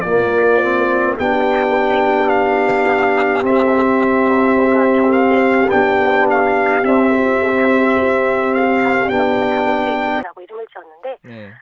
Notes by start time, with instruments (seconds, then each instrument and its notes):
0.00 tuba A#3, horn F4, trumpet D5
0.06 trombone A#3
0.61 trombone C4
1.18 tuba B3, trombone D4, horn G4, trumpet G5
2.29 trumpet F5
3.41 trombone C4, tuba C4, trumpet E5
5.12 trumpet F5
5.70 tuba B3, trombone D4, trumpet G5
6.29 trumpet F5
6.82 tuba C4, trombone C4, trumpet E5
8.54 trumpet F5
9.09 tuba B3, trombone D4, trumpet G5